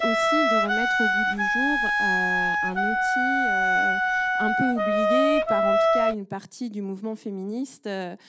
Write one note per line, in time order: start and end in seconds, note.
0.00 0.67 E5
0.67 1.35 F#5
1.36 2.73 G#5
2.74 4.75 F#5
4.75 5.44 D#5
5.45 6.13 E5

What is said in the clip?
aussi de remettre au goût du jour euh, un outil un peu oublié par en tout cas une partie du mouvement féministe,